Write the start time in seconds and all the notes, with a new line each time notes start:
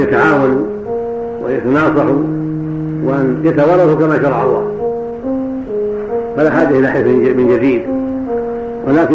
0.00 G#3
0.85 A#3
1.75 D#3
4.35 G#3
4.78 A#3
5.22 C4
5.66 G#3
6.08 A#3
6.52 C4
6.97 G#3
7.41 C#4
7.85 C4
8.26 A#3